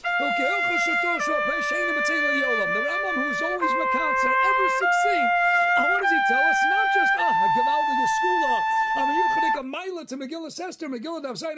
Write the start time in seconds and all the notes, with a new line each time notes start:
0.04 F5
1.19 D5
3.60 C5
4.81 F5
6.02 G5
7.17 A5